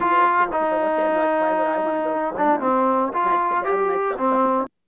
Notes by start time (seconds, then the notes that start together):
0.00 F4
0.51 D#4
2.37 D4
2.60 C4
3.13 F4
3.64 G4
4.17 C4